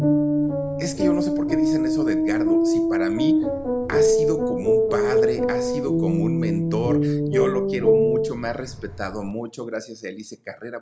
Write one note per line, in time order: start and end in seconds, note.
0.00 0.48 D4
0.48 0.97 C#4
0.99 1.47 D4
1.48 2.45 D#4
2.45 3.16 E4
3.16 3.40 D#4
3.42 3.64 C#4
3.64 3.88 B3
3.91 4.38 A3
4.38 4.62 B3
4.64 4.87 A3
4.87 5.10 G#3
5.10 5.34 A3
5.37 5.85 B3
5.85 6.83 E3
6.85 7.31 D3
7.31 7.80 G3
7.82 8.31 A3